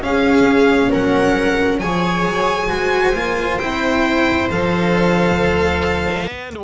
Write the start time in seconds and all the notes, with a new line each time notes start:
0.00 C#4 G#4 F5
0.90 F#3 A#4 F#5
1.79 F3 G#4 C#5 G#5
2.26 F#3
2.67 G#3 F#4 C5
3.14 A#3 F4
3.58 C4 E4 G5
4.50 F3 A4 F5